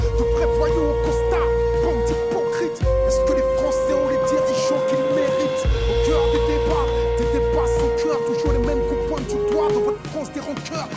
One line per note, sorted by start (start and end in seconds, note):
0.00 2.83 A#4
2.83 5.69 C5
5.71 9.25 A#4
9.25 9.97 G#4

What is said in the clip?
de vrais voyous au costard, bande d'hypocrites. Est-ce que les Français ont les dirigeants qu'ils toujours les mêmes qu'on pointe du doigt dans votre France des rancœurs.